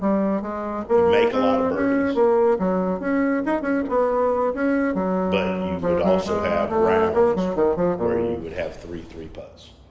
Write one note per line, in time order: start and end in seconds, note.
0.00 0.41 G3
0.41 0.84 G#3
0.88 1.31 A#3
1.31 1.73 C4
1.73 2.14 C#4
2.14 2.57 A#3
2.58 2.99 F#3
2.99 3.43 C#4
3.45 3.61 D#4
3.61 3.83 C#4
3.88 4.53 B3
4.54 4.94 C#4
4.94 5.80 F#3
5.81 6.03 F3
6.03 6.24 F#3
6.25 6.68 G#3
6.68 7.12 A3
7.13 7.35 A#3
7.35 7.55 F#3
7.55 7.76 D#3
7.76 7.96 F3
7.96 8.39 A#2